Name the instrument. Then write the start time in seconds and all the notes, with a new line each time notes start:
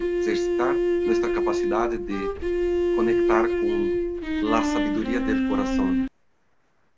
viola
0.00 F4
2.10 G4
2.42 F4
4.22 D#4
4.46 D4
5.03 C4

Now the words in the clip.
ejercitar nuestra capacidad de conectar con la sabiduría del corazón.